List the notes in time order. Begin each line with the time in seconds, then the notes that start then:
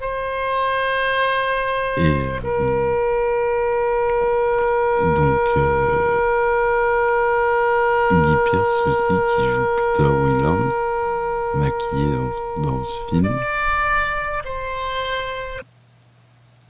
0.00 C5
2.43 A#4
13.22 D5
14.44 C5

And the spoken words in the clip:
Et euh, donc, Guy Pierce aussi, qui joue Peter Wieland maquillé dans, ce film.